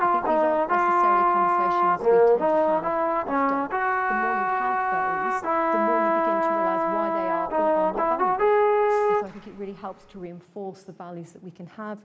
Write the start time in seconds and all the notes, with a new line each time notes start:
0.00 F4
0.26 D#4
0.68 F4
2.02 A#3
2.39 D#4
2.82 E4
3.26 C#4
3.71 F#4
5.43 E4
7.50 D#4
7.97 E4
8.19 F#4
8.39 G#4